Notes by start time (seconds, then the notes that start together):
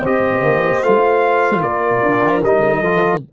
0.00 C4 G4 C5 D#5
0.42 A#3
0.82 A3 F4 F5
1.60 A#3 A#4 D5
2.02 D4
2.43 G3 D#4 D#5
2.79 F3 F4 A4